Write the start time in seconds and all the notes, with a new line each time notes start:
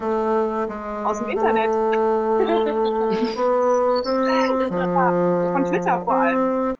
0.00 A3
0.68 G#3
1.34 A3
3.35 B3
4.04 C4
4.69 F3
6.07 C4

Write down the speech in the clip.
Aus dem Internet. ja, von Twitter vor allem.